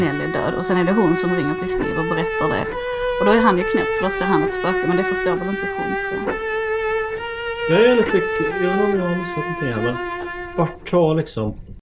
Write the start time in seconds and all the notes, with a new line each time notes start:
0.00 F#4
1.81 A4
2.72 B4
3.59 A4
4.03 G4
4.48 F#4
5.36 G4
6.30 A4
7.17 A#4
8.09 A4
8.50 G4
8.95 F4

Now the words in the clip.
Nelly är död. Och sen är det hon som ringer till Steve och berättar det. Och då är han ju knäpp för då ser han ett spöke. Men det förstår väl inte hon tror jag. Det är lite, jag vet inte om jag har missat någonting här men vart tar liksom